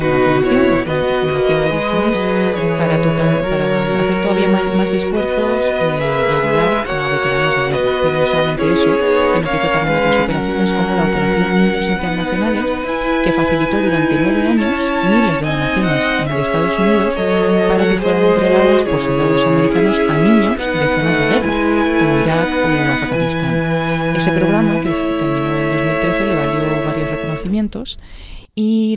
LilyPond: <<
  \new Staff \with { instrumentName = "violin" } { \time 4/4 \tempo 4 = 70 b'8 cis''8 dis''2 cis''4~ | cis''2 dis''4 e''4 | fis''4 dis''4 cis''4 f''4 | fis''2. gis''4~ |
gis''4 a''4 gis''8 fis''8 e''4 | dis''8. fis''16 dis''4 cis''4 e''4 | fis''4 gis''4 fis''4 gis''4~ | gis''4 e''2. | }
  \new Staff \with { instrumentName = "violin" } { \time 4/4 fis'4 b'2. | ais'2 b'2 | cis''4 b'4 gis'4 cis''8 b'8 | ais'2 b'2~ |
b'4 cis''4 dis''4 cis''4~ | cis''4 c''4 gis'2 | b'1~ | b'4 cis''2. | }
  \new Staff \with { instrumentName = "viola" } { \time 4/4 dis'8 e'8 fis'4 gis'2 | fis'2. gis'4 | fis'2 e'8 dis'8 cis'4~ | cis'2 dis'4 e'4~ |
e'2 dis'4 gis'4 | a'4 gis'8 fis'8 e'2 | dis'4 e'4 dis'4 e'4~ | e'1 | }
  \new Staff \with { instrumentName = "cello" } { \time 4/4 b,4 b8 ais8 gis8 fis8 e4 | fis2 b4 ais8 gis8 | ais4 b4 cis'8 b8 ais8 gis8 | fis2 b4 e'4 |
dis'4 cis'4 c'4 cis'4 | fis4 gis4 cis4 cis'4 | b8 a8 gis8 a8 b4 e4~ | e4 a2. | }
>>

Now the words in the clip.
una fundación, la Fundación Gary Sinis, para, total, para hacer todavía más, esfuerzos eh, y ayudar a veteranos de guerra. Pero no solamente eso, sino que hizo también otras operaciones como la Operación Niños Internacionales, que facilitó durante nueve años miles de donaciones de Estados Unidos para que fueran entregadas por soldados americanos a niños de zonas de guerra, como Irak o Afganistán. Ese programa, que terminó en 2013, le valió varios reconocimientos y